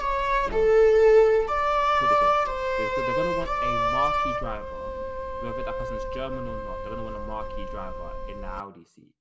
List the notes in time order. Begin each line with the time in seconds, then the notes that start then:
0.00 C#5
0.51 A4
1.48 D5
2.46 C5
3.45 D5
4.42 C5